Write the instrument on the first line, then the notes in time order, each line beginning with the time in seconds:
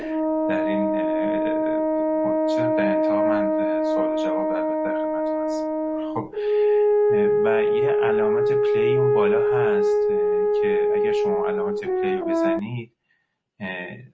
horn
0.00 D#4
6.33 G#4
11.85 F#4
12.20 E4